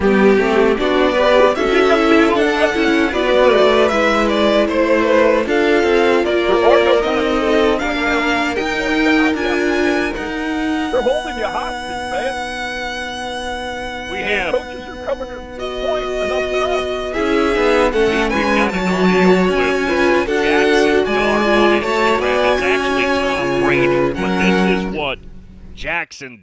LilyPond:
<<
  \new Staff \with { instrumentName = "violin" } { \time 4/4 \tempo 4 = 77 g'4 d''4 e''4 fis''4 | d''4 e''8 d''8 c''4 f''4 | d''4 dis''4 f''4 g''4 | gis''4 fis''2.~ |
fis''1 | dis''2 e''4 fis''8 gis''8 | a''4 gis''4 fis''4 gis''4 | a''8 gis''2~ gis''8 fis''4 | }
  \new Staff \with { instrumentName = "violin" } { \time 4/4 g'4 fis'8 b'8 a'2 | b'2 c''8 b'8 a'4 | ais'4. a'8 ais'2~ | ais'2 b'2~ |
b'1~ | b'2 gis'4 a'8 b'8 | cis''4. b'8 a'4 d''4 | cis''8 d''8 cis''4. b'8 ais'4 | }
  \new Staff \with { instrumentName = "viola" } { \time 4/4 b8 c'8 d'8 g'8 fis'8 e'8 d'8 e'8 | fis'4 e'2 f'4~ | f'4 dis'4 d'4 dis'4 | f'4 dis'2.~ |
dis'1 | fis'2 e'8 dis'8 cis'4 | fis'4. f'8 fis'4. f'8 | fis'2 f'4 cis'4 | }
  \new Staff \with { instrumentName = "cello" } { \time 4/4 g8 a8 b4 cis'4 d'8 cis'8 | b8 a8 gis4 a4 d'8 c'8 | ais4 c'4 ais4 dis'4 | d'4 dis'4 b2~ |
b1~ | b2 cis'8 b8 a8 gis8 | fis4 cis'4 d'4 gis4 | a8 b8 cis'4 cis4 fis4 | }
>>